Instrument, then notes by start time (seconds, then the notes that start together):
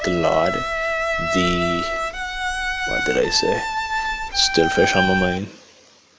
violin
0.00 E5
2.13 F#5
3.22 A5
4.31 G5